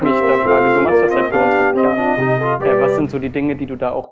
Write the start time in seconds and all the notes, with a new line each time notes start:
0.00 C4 G4 E5
0.20 A#3
0.44 A3 F4 F5
0.87 A#3 D5
1.09 C4 D#5
1.29 B3 D4 G4 F5
1.74 C4 D#5
1.96 D4 F4
2.16 C3 D#4 G4
2.37 F4 A4
2.59 G3 G4 B4 D5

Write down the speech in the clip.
mich da frage, du machst das seit 25 Jahren. Äh, was sind so die Dinge, die du da auch